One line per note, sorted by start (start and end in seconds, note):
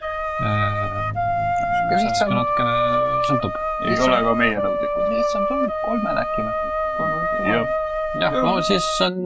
0.00 1.13 D#5
1.14 2.25 F5
2.25 3.39 D5
3.39 4.52 D#5
4.55 5.67 D5
5.67 9.07 D#5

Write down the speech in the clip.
Lihtsam- natukene sõltub. ei Lihtsam- ole ka meie nõudlikud. lihtsam sobib kolmele äkki või? kolmele jah, jah, no siis on.